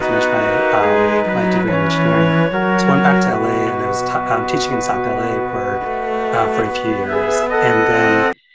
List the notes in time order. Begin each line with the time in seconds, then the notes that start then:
0.00 B3 D#4 F#4 B4
0.46 A#3
0.80 G#3 G#4
1.25 F#3 B4
1.67 E3 C#4 C#5
2.51 F#3 F#4 A#4
3.31 B2 B4 D#5
5.84 A3
6.65 B3
7.07 G#4 E5
7.48 A4 D#5 F#5
7.91 C4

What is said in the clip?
finished my um, my degree in engineering. So I went back to LA and I was t- um, teaching in South LA for uh, for a few years, and then